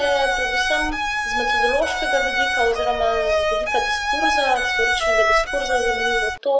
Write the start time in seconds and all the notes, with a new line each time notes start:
0.00 F#5
0.91 G#5
1.81 F#5
2.75 D#5
3.66 G#5
4.55 F#5
5.00 E5
5.46 F#5